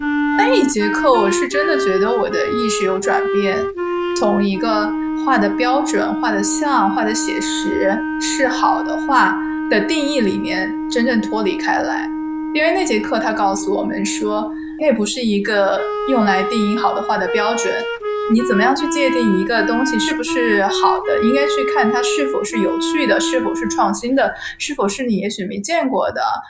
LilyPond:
\new Staff \with { instrumentName = "clarinet" } { \time 4/4 \tempo 4 = 80 d'4 dis'8 f'8 g'4 gis'4 | g'4 f'4 dis'2~ | dis'1~ | dis'1~ |
dis'1~ | dis'4 gis'2 ais'4 | gis'8 fis'8 e'4 dis'4 e'8 fis'8 | gis'2 e'2 | }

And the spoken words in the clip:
那一节课我是真的觉得我的意识有转变，从一个画的标准、画的像、画的写实是好的画。的定义里面真正脱离开来，因为那节课他告诉我们说，那不是一个用来定义好的画的标准。你怎么样去界定一个东西是不是好的？应该去看它是否是有趣的，是否是创新的，是否是你也许没见过的，